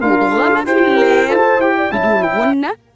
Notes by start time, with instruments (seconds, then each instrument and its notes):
0.00 tuba D4, trombone F4, horn A#4, trumpet F5
0.30 horn A4
0.65 tuba E4, horn G4, trombone C5, trumpet G5
0.96 trombone A#4
1.26 tuba F4, trombone A4, horn C5, trumpet A5
1.57 tuba E4, trombone G4, trumpet G5
1.77 horn D5
1.91 tuba C#4, trombone E4, horn E5, trumpet A5
2.22 trumpet G5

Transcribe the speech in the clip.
مضغمة في اللام. بدون غنة